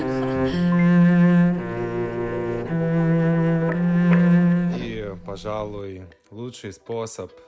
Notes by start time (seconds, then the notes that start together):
0.00 C3
0.52 F3
1.57 A#2
2.69 E3
3.73 F3